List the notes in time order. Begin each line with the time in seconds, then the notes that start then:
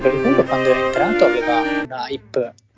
0.00 C3 D#4 G4 C5
0.22 F4 D5
0.45 C4 G4 C5 D#5
0.93 D4 F4 F5
1.14 A#4
1.40 D#4 G5
1.62 D4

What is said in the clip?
Perché comunque quando era entrato aveva un hype